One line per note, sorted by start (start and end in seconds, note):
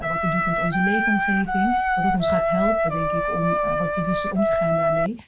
0.01 0.71 E5
0.71 1.44 G5
1.45 2.18 F#5
2.19 2.89 E5
2.89 4.34 D5
4.35 5.06 E5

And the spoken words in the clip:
wat het doet met onze leefomgeving, dat het ons gaat helpen, denk ik, om wat bewuster om te gaan daarmee.